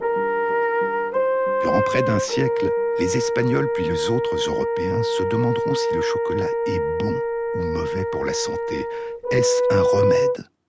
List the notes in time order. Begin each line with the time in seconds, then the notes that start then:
0.01 A#4
1.13 C5
2.29 A#4
9.23 B4